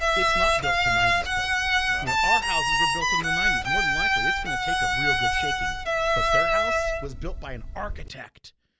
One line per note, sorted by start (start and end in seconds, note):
0.00 0.60 E5
0.62 1.23 F5
1.25 2.06 F#5
2.06 2.42 A5
2.42 3.01 A#5
3.01 3.21 B5
3.23 3.64 F#5
3.64 4.44 G5
4.45 5.85 F#5
5.85 7.05 E5